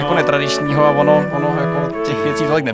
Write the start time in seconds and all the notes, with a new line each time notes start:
0.00 B3 D4 F#4 D5
0.33 A3 C#4
0.64 G#3 B3 E4
0.95 F#3 F#4
1.28 E3 E4 G#4
1.92 A3 A4 C#5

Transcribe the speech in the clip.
jako netradičního a ono, ono jako těch Ty věcí tolik vole.